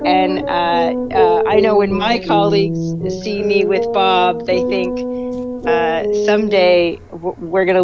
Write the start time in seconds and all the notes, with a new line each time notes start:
0.00 D4
0.39 C#4
0.71 B3
1.13 A3
1.51 G3
1.89 F#3
2.25 E3
3.01 F#3
3.37 G#3
3.73 A#3
4.50 B3
5.64 A#3
5.98 G#3